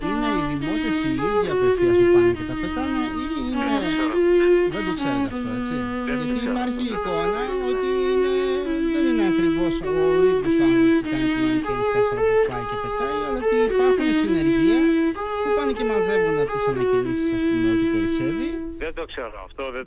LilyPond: \new Staff \with { instrumentName = "viola" } { \time 4/4 \tempo 4 = 102 d'4 dis'4 gis'8 fis'8 f'4 | dis'2 cis'8 dis'8 f'4 | dis'8 cis'8 b2~ b8. gis'16~ | gis'8. fis'2 e'4~ e'16~ |
e'8. fis'4 e'4 dis'4 gis'16~ | gis'8. a'8 gis'4. a'8 fis'8 dis'16~ | dis'16 e'4. gis'4 a'4~ a'16 | gis'8 fis'8 e'2. | }